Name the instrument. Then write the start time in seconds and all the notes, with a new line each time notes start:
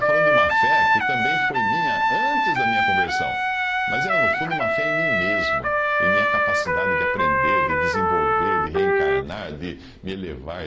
trumpet
0.00 D5
0.49 A5
1.00 F#5
1.54 A5
2.55 G5
3.07 F#5
4.09 E5
4.33 F#5
4.50 G5
4.59 E5
5.63 D5
6.65 B4
7.17 C5
7.68 B4
7.93 A4
8.74 G4